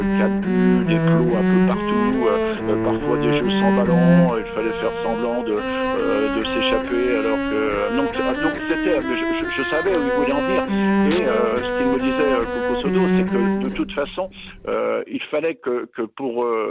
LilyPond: \new Staff \with { instrumentName = "cello" } { \time 4/4 \tempo 4 = 140 g4 fis4 e4 fis4 | gis4 a4 a,4 d4 | g4 f4 ais2~ | ais4 c'4 cis'4 c'4 |
cis'2 ais4 c'8 d'8 | dis'4 e'4 f'4 b4 | c'4 g4 a4 b4 | c'4 b4 fis4 g4 | }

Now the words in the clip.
quatre bulles, des plots un peu partout, parfois des jeux sans ballon, il fallait faire semblant de de s'échapper alors que donc donc c'était je, je, savais où il voulait en venir et ce qu'il me disait Coco Sodo, c'est que de toute façon, il fallait que que pour